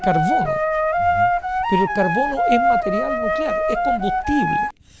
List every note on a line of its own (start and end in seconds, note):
0.00 0.45 F#5
0.45 0.92 D#5
0.92 1.39 F5
1.41 1.63 F#5
1.63 1.87 A#5
1.87 2.34 G#5
2.36 2.81 F5
2.81 3.74 D#5
3.74 3.98 F5
3.98 4.22 F#5
4.23 4.70 G#5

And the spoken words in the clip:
carbono. Pero el carbono es material nuclear, es combustible.